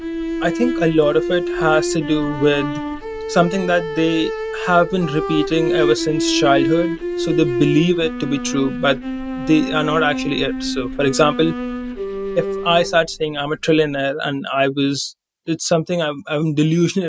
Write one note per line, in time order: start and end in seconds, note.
0.00 1.00 E4
1.01 2.00 F4
2.00 3.00 D4
3.00 5.00 A4
5.00 5.50 G4
5.52 5.97 F4
5.97 6.97 E4
7.00 8.00 F4
8.02 9.01 B3
9.01 11.00 C4
11.00 11.95 B3
11.95 12.95 G3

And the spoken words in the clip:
I think a lot of it has to do with something that they have been repeating ever since childhood. So they believe it to be true, but they are not actually it. So, for example, if I start saying I'm a trillionaire and I was, it's something I'm, I'm delusional